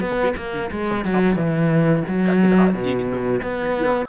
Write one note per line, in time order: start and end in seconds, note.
0.00 0.34 B3
0.36 0.70 A#3
0.71 1.04 G#3
1.04 1.35 F#3
1.35 2.03 E3
2.08 2.73 F#3
2.73 3.41 B2
3.42 4.05 B3